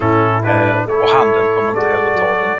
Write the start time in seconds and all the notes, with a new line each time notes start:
0.00 A2 C#4 E4 A4
0.43 D4 B4
0.85 A3 E4 A4 C#5
1.74 G#3 F#4 D5
2.13 F#3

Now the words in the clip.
Eh, och handeln kommer inte heller ta den.